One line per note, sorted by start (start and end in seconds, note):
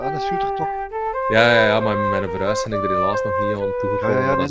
0.00 0.90 G4
0.90 1.13 A4
1.13 1.34 C5
1.34 1.78 B4
1.79 2.24 C5
2.25 2.44 A#4
2.44 2.67 C5
2.71 3.12 D5
3.12 3.57 C5
3.59 4.02 B4
4.02 4.46 C5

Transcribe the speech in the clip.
aan een shooter toch? Ja, ja, ja, maar met mijn verhuis ben ik er helaas nog niet aan toegekomen. Ja, ja, dat nee, is